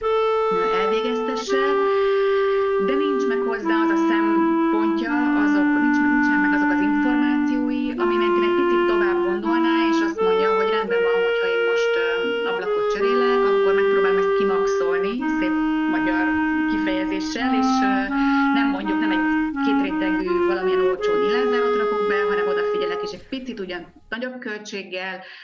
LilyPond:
\new Staff \with { instrumentName = "clarinet" } { \time 4/4 \tempo 4 = 83 a'2 g'2~ | g'4 e'2 d'4~ | d'2. f'4~ | f'4 e'4 a'4 ais'4~ |
ais'4. gis'8 g'2~ | g'4 dis'2. | c'4 cis'4 dis'4 cis'8 dis'8 | f'8 fis'8 gis'2. | }